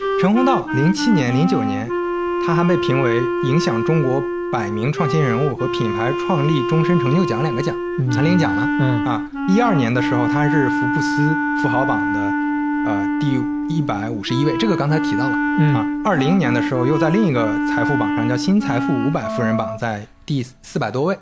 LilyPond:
\new Staff \with { instrumentName = "clarinet" } { \time 4/4 \tempo 4 = 97 g'8 f'8 dis'8 d'8 c'4 f'4~ | f'1 | g'4 f'2.~ | f'4 d'2 cis'4 |
d'1~ | d'2. e'4 | d'2 c'8 d'8 e'4 | d'2 cis'4 a4 | }